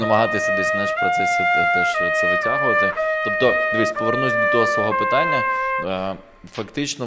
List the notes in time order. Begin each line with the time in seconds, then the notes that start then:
0.00 D#5
0.96 F5
1.94 D#5
2.42 D5
2.96 D#5
3.95 D5
4.90 C5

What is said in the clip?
намагатися десь знаєш, в процесі теж це витягувати. Тобто, дивись, повернусь до того свого питання. А, Фактично,